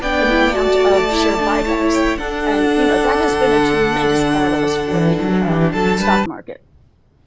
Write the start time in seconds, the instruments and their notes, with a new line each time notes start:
0.00 cello B3, viola D4, violin D5 G5
0.29 viola E4
0.52 cello A3, viola F#4, violin A5
1.11 viola E4
1.38 viola D4
1.65 viola E4, violin C#5
1.93 violin G5
2.17 cello D4, viola D4, violin A4 F#5
3.30 cello D3
4.90 cello E3
5.21 cello F#3
5.45 cello E3, violin G4
5.72 cello F#3, violin A4 A5
5.98 cello G3, violin B4